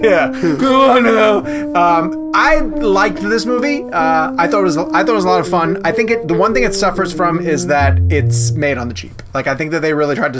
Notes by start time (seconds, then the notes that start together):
0.00 D4
0.17 C4
0.65 B3
1.00 C4
1.43 D4
1.86 D#4
2.71 D4
3.14 D#4
3.53 B3
3.98 C4
4.40 D4
4.81 D#4
5.24 A3
5.43 F3
5.63 G3
5.88 A3
6.07 A#3
6.28 A3
6.50 G3
6.94 F3
7.10 D#3
7.31 F3
7.77 F2
8.18 A#2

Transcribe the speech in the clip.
yeah. Come on now. Um, I liked this movie. Uh, I thought it was. I thought it was a lot of fun. I think it. The one thing it suffers from is that it's made on the cheap. Like I think that they really tried to.